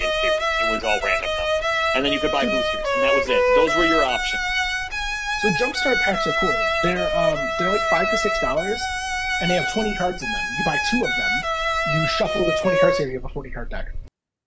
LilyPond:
\new Staff \with { instrumentName = "violin" } { \time 4/4 \tempo 4 = 147 dis''4 e''4 fis''8 e''8 dis''4 | e''4 dis''2 cis''4 | b'4 e''4 fis''2 | gis''2 fis''4 e''4~ |
e''4 dis''4 e''2~ | e''4 fis''2.~ | fis''4 gis''2 fis''4 | e''2 dis''4 cis''4 | }